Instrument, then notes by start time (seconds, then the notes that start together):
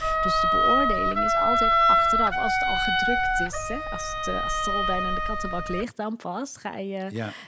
oboe
0.00 D#5
1.14 E5
2.30 F#5
3.52 D#5